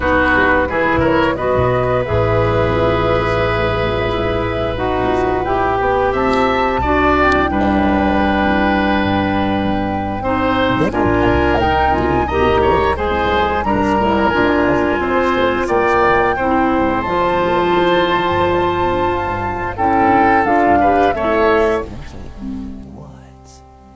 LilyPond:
<<
  \new Staff \with { instrumentName = "flute" } { \time 4/4 \tempo 4 = 88 b'4. cis''8 dis''4 e''4~ | e''2. fis''4 | g''4 a''4. g''4.~ | g''1 |
gis''4 g''8 gis''8 ais''4 gis''4 | ais''4 gis''2 g''4~ | g''4 a''2.~ | a''4 g''4 f''4 e''4 | }
  \new Staff \with { instrumentName = "oboe" } { \time 4/4 fis'4 gis'8 ais'8 b'2~ | b'1~ | b'4 e''4 d''4 b'4~ | b'2. c''4 |
ais'2 dis''8 cis''8 c''4 | ais'2 c''4 d''4 | c''1~ | c''4 a'4. b'8 cis''4 | }
  \new Staff \with { instrumentName = "clarinet" } { \time 4/4 dis'4 e'4 fis'4 gis'4~ | gis'2. fis'4 | g'2 fis'4 d'4~ | d'2. dis'4 |
f'4 dis'8 f'8 g'4 gis'4 | d'8 e'8 f'2. | e'4 f'2.~ | f'4 e'4 f'8 g'8 a'4 | }
  \new Staff \with { instrumentName = "bassoon" } { \time 4/4 b4 e4 b4 e4~ | e2 e'4 dis'4 | e'8 b8 c'4 d'4 g4~ | g2. c'4 |
d'4 dis'4 dis4 gis4 | g4 d'4 c'4 ais4 | c'4 f2. | f'4 cis'4 d'4 a4 | }
>>